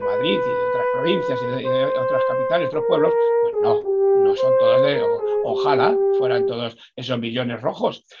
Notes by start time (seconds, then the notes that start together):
0.00 B4
1.63 C5
2.73 A#4
3.53 G#4
3.83 G4
4.36 C5
4.92 A#4
5.19 G#4
5.47 G4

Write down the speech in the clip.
Madrid y de otras provincias y de, otras capitales, otros pueblos, pues no, no son todos de, ojalá fueran todos esos millones rojos.